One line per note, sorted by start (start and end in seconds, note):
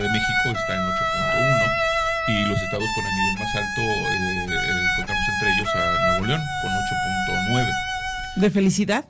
0.00 0.54 F#5
0.54 2.79 E5
2.79 3.36 A5
3.36 4.47 G#5
4.47 5.03 F#5
5.07 5.63 G#5
5.64 6.21 E5
6.22 8.46 F#5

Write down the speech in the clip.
de México está en 8.1, y los estados con el nivel más alto eh, encontramos entre ellos a Nuevo León con 8.9. ¿De felicidad?